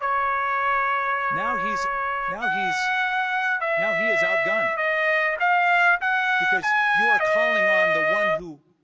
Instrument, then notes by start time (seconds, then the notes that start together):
trumpet
0.00 C#5
2.40 F#5
3.60 E5
4.76 D#5
5.39 F5
6.00 F#5
6.62 G#5
7.19 D#5